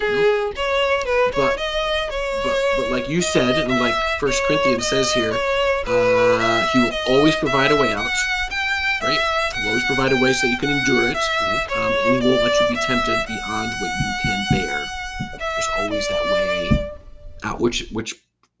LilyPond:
\new Staff \with { instrumentName = "violin" } { \time 4/4 \tempo 4 = 113 gis'4 cis''4 b'8 cis''8 dis''4 | cis''2 dis''4 e''4 | cis''4 dis''4 cis''4 b'4 | e''4 dis''4 e''4 fis''4 |
g''4 e''4 fis''4 g''4 | fis''4 e''4 cis''4 d''4 | e''4 fis''2.~ | fis''4 e''4 d''2 | }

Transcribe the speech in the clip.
Nope. But but but like you said, and like First Corinthians says here, uh, he will always provide a way out, right? He'll always provide a way so that you can endure it, Mhm. um, and he won't let you be tempted beyond what you can bear. Yep. There's always that way out, which which